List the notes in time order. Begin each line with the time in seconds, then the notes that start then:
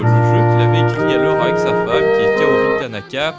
0.00 A#2 D4 F4 A#4
0.94 D#3 D#4 G4
1.39 F3 G#4
1.88 G3 A#3 A#4 D#5
2.32 G#3 C4